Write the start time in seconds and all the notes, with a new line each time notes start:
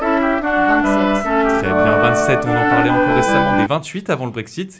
0.00 C#4 E4 A4 E5
0.21 G4
0.40 D4 F#4 F#5
0.82 G3 B4 E5
1.23 A3 C#4 A4
1.44 G4
1.62 D3 A3 F#4 D5
2.44 D4 A4 F#5
2.67 C#4
2.86 B3 B4 G5
3.06 A3
3.24 G3 E4
3.48 D4